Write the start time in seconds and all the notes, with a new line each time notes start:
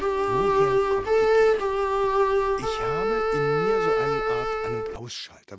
0.00 G4
1.06 A4
1.59 G4
2.62 A4